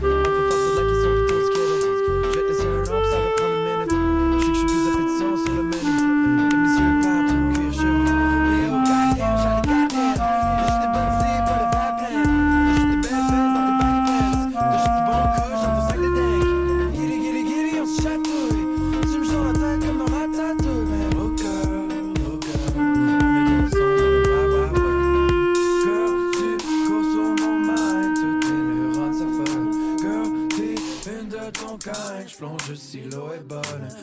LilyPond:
\new Staff \with { instrumentName = "clarinet" } { \time 4/4 \tempo 4 = 62 g'2. a'4 | e'2 d'2 | dis'4 c'8 a8 d'16 c'16 ais4.~ | ais8 d'4 c'4. ais4 |
a8 f'4 dis'2~ dis'8~ | dis'2.~ dis'8 d'8~ | d'8 g'4 f'2 dis'8~ | dis'1 | }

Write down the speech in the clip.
On va faire toute la question plutôt du Québec. Je vais te laisser un an, ça va prendre une minute. Je sais que je suis plus appétissant sur le menu. T'as mes yeux pas pour mon cuir chevelu. Mais oh goddamn, shout goddamn. T'as juste des bonnes idées, pas de bad plan. T'as juste des belles fesses dans tes baggy pants. T'as juste du bon couche dans ton sac de tank. Gilly, gilly, gilly, on se chatouille. Tu me sors la tête comme un ratatouille. Mais oh girl, oh girl, on est dans le wild wild world. Girl, tu cours sur mon mind, toutes mes neurones s'affolent. Girl, t'es une de ton kind, j'plonge si l'eau est bonne.